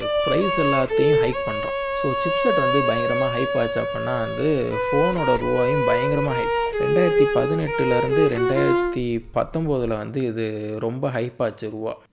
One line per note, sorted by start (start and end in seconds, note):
0.00 0.40 D5
0.40 0.85 C#5
0.89 1.32 A4
1.32 4.70 C#5
4.70 5.16 B4
5.17 5.39 A#4
5.40 6.27 B4
6.27 6.72 A#4
6.72 7.62 G#4
7.66 8.09 A#4
8.09 8.32 G#4
8.36 8.54 F#4
8.54 9.00 F4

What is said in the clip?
ப்ரைஸ் எல்லாத்தையும் ஹைக் பண்ணுறான் ஸோ சிப்செட் வந்து பயங்கரமாக ஹைப் ஆச்சு அப்படின்னா வந்து ஃபோனோட ரூபாயும் பயங்கரமாக ஹைப் ஆகும். ரெண்டாயிரத்தி பதினெட்டுலேருந்து ரெண்டாயிரத்தி பத்தொம்போதில் வந்து இது ரொம்ப ஹைப்பாச்சு ரூபா